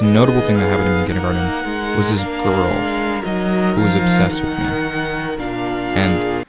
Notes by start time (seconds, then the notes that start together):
0.00 B3 D#4 G#4 D#5
0.55 F5
1.08 A#3 A#4 F#5
1.64 G#3
2.16 A#3 D4 F5
2.68 G#3
3.24 F#3 D#4 D#5
3.76 F3 F5
4.30 D#3 F#5
5.37 A#2 D4 F5
5.91 G#4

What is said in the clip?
notable thing that happened to me in kindergarten was this girl who was obsessed with me. And